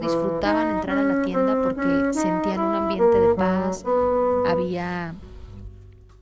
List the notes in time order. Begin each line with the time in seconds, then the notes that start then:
0.00 E3
0.44 D#4
0.86 C#4
1.32 C4
1.76 C#4
2.14 D#4
2.55 E4
2.97 A#3
3.35 F#3
3.84 B3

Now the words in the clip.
disfrutaban entrar a la tienda porque sentían un ambiente de paz, había